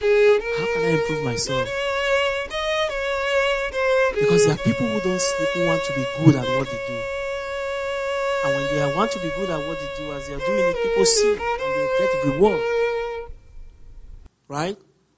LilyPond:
\new Staff \with { instrumentName = "violin" } { \time 4/4 \tempo 4 = 145 gis'4 ais'2~ ais'8 c''8 | cis''2 dis''4 cis''4~ | cis''4 c''4 gis'4 cis''4~ | cis''2.~ cis''8 c''8 |
cis''1~ | cis''1~ | cis''4 c''4 ais'4 gis'8 ais'8 | c''2 ais'2 | }